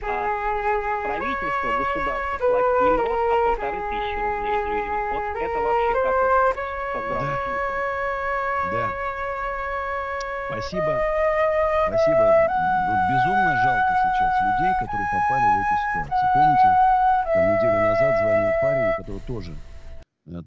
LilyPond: \new Staff \with { instrumentName = "flute" } { \time 4/4 \tempo 4 = 101 gis'2 cis''2 | b'4 ais'4 gis'2~ | gis'4 ais'4 c''4 cis''4~ | cis''1~ |
cis''2 dis''2 | e''4 fis''2.~ | fis''4 gis''2 fis''4~ | fis''4 e''2. | }